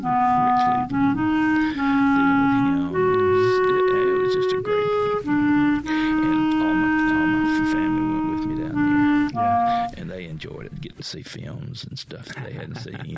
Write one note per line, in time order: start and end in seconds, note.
0.00 0.87 B3
0.88 1.14 C#4
1.14 1.72 D#4
1.73 2.90 C#4
2.90 4.62 F#4
4.62 5.21 G#4
5.23 5.81 D4
5.83 8.71 D#4
8.71 9.29 D4
9.32 9.90 A#3